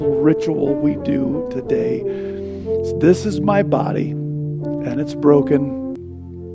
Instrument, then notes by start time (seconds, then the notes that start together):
tuba
0.00 A3
0.65 D4
0.98 C#4
1.32 B3
1.65 A3
1.98 G3
2.64 A3
3.27 D3
4.62 D4
5.29 C4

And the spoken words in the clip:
little ritual we do today. So this is my body, and it's broken